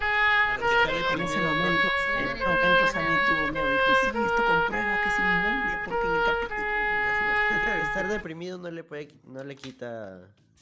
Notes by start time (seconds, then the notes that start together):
0.00 G#4
0.60 A#4
0.87 C5
1.18 C#5
2.39 C5
2.93 C#5
3.54 C5
4.14 A#4
4.70 G#4
5.90 A#4
6.49 G#4